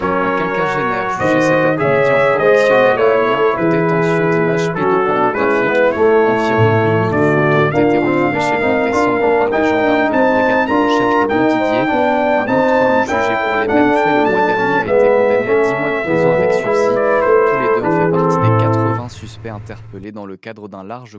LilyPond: <<
  \new Staff \with { instrumentName = "trumpet" } { \time 4/4 \tempo 4 = 101 cis''2 dis''4 e''4 | dis''4 cis''4 b'2 | a'4 b'4 cis''2 | d''4 f''2. |
g''4 a''4 ais''4 g''4~ | g''4 a''4 g''4 fis''8 g''8 | a''4 e''2.~ | e''8 d''8 c''4 b'8 a'4. | }
  \new Staff \with { instrumentName = "horn" } { \time 4/4 ais'2 c''4 cis''4 | c''4 cis''8 a'8 gis'2 | fis'4 e'2. | fis'4 f'4 ais'2~ |
ais'4 c''4 ais'4. c''8 | d''4 c''4 ais'8 a'4.~ | a'4 b'4 a'4 gis'8 a'8 | b'4. a'8 gis'4 e'4 | }
  \new Staff \with { instrumentName = "trombone" } { \time 4/4 cis'4 fis'2 gis'4~ | gis'8 fis'8 e'2. | cis'8 d'8 cis'8 b8 a2~ | a4 ais8 c'8 d'8 dis'8 f'8 d'8 |
dis'2 f'4 dis'4 | d'4 dis'4 e'4 d'4~ | d'8 cis'8 b4 cis'4 b4 | e'2 d'8 c'4. | }
  \new Staff \with { instrumentName = "tuba" } { \time 4/4 fis2 dis4 cis4 | gis4 a4 e2 | fis4 gis4 a4 a,4 | d4 d'4 ais8 c'8 d'8 ais8 |
dis'8 d'8 c'4 d'4 dis'4 | b4 c'4 cis'4 d'4 | fis4 gis4 a4 e8 fis8 | gis4 a4 e4 a,4 | }
>>